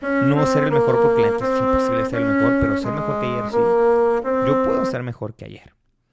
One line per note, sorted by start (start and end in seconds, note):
0.02 0.35 C#4
0.35 0.70 C4
0.70 1.40 A#3
1.40 2.10 C4
2.11 2.82 C#4
2.83 3.51 G#3
3.51 4.22 A#3
4.23 4.93 C4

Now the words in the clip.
No ser el mejor porque la neta es imposible ser el mejor, pero ser mejor que ayer sí. Yo puedo ser mejor que ayer.